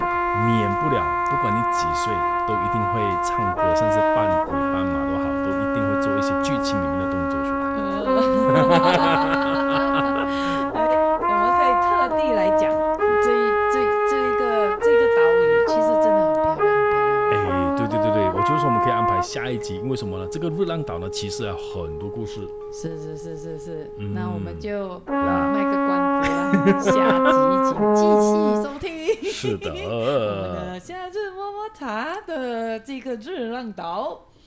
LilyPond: \new Staff \with { instrumentName = "trombone" } { \time 4/4 \tempo 4 = 67 f'1 | dis'4 cis'2.~ | cis'4 c'4 cis'2 | dis'8 f'4 dis'4 gis'4.~ |
gis'8 ais'4 dis'4 gis'4 cis'8 | dis'8 f'4 gis'2~ gis'8~ | gis'1 | cis'2 c'4 gis4 | }